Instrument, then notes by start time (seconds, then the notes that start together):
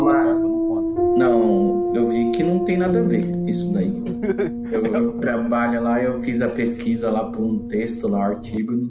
tuba
0.00 E4
0.96 F4
2.87 F3
3.81 A#3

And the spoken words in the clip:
conta, barba não conta. Não, eu vi que não tem nada a ver isso daí. Eu, eu trabalho lá, eu fiz a pesquisa lá por um texto lá, artigo, não